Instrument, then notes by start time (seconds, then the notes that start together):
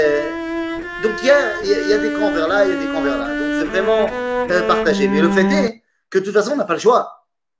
cello
0.00 E4
0.82 F4
1.66 D4
2.49 C#4
3.25 D4
3.68 A3
4.08 B3
4.49 A3
4.86 G3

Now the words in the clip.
donc il y a, y a des camps vers là, il y a des camps vers là. Donc c'est vraiment euh, partagé. Mais le fait est que de toute façon, on n'a pas le choix.